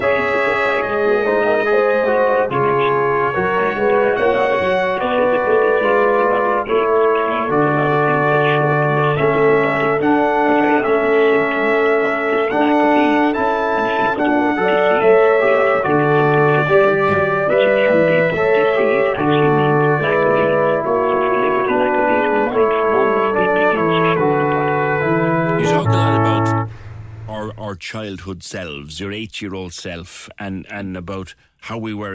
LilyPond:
<<
  \new Staff \with { instrumentName = "trumpet" } { \time 4/4 \tempo 4 = 72 e''4 dis''2 cis''4~ | cis''4 fis''4 d''2 | cis''4 d''2 e''4 | fis''4 e''2 fis''4 |
a''4 fis''4 e''4 d''4~ | d''4 e''2 d''4~ | d''4 cis''4 b'4 cis''4 | d''8 cis''8 b'2 a'4 | }
  \new Staff \with { instrumentName = "horn" } { \time 4/4 cis''4. c''16 ais'16 c''4 gis'4 | ais'8 b'8 cis''4 b'2 | a'1~ | a'1~ |
a'4. d''8 cis''4 a'4 | d''2 cis''4 a'4 | b'4 fis'4. gis'8 a'4~ | a'2~ a'8 gis'8 e'4 | }
  \new Staff \with { instrumentName = "trombone" } { \time 4/4 gis'4. dis'8 gis'8 fis'8 f'4 | fis'2. f'4 | e'4 fis'2 cis'4 | d'4 cis'2 d'4 |
e'4 d'8 a'4 g'8 fis'4 | g'4 b'4 a'8 g'8 fis'4 | e'2 d'4 e'4 | d'8 e'8 fis'4 e'8. d'16 cis'4 | }
  \new Staff \with { instrumentName = "tuba" } { \time 4/4 cis'4 gis2 cis4 | fis8 gis8 ais8 fis8 b8 a8 gis4 | a4 d2 a4 | d'4 a2 d'4 |
cis'4 d'8 fis8 a4 d4 | g8 fis8 g8 e8 a4 d4 | gis4 ais4 b4 a8 g8 | fis8 e8 d4 e4 a,4 | }
>>